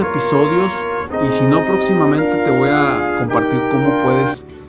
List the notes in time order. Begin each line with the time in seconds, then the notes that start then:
0.00 A#3 F4 A#4 C#5
1.10 C4 D#4 G#4 D#5
1.65 G4
2.16 D4 F4 A#4 F5
2.74 G#4
3.25 D#4 G4 A#4 G5
3.83 D4 F4